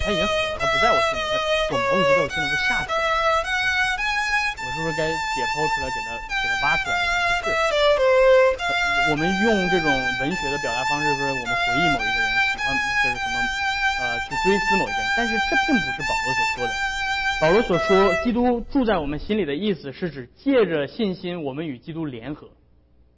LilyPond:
\new Staff \with { instrumentName = "violin" } { \time 4/4 \tempo 4 = 105 dis''4 e''4 dis''4 cis''4 | fis''4 e''4 fis''4 gis''4 | a''2. g''4 | f''4 e''8 d''8 c''4 f''4 |
g''2 a''2 | f''4 g''4 gis''4 g''4~ | g''4 a''4 g''2 | a''4 g''2 e''4 | }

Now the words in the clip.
他已经死了，他不在我心里。他我毛主席在我心里，不吓死了，是吧？我是不是该解剖出来给他给他挖出来的吗？不是，很我们用这种文学的表达方式说，我们回忆某一个人，喜欢就是什么呃去追思某一个人，但是这并不是保罗所说的。保罗所说，基督住在我们心里的意思是指借着信心，我们与基督联合，